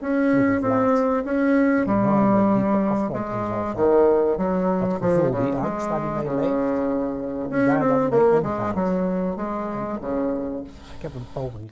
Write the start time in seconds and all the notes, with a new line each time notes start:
0.00 C#4
0.61 C4
1.24 C#4
1.86 G3
3.12 G#3
3.75 D#3
4.37 F#3
5.00 F3
5.31 C#3
5.61 G#3
6.24 C#3
7.49 C#4
7.79 C4
8.10 A#3
8.42 G#3
8.74 F#3
9.36 G#3
10.01 C#3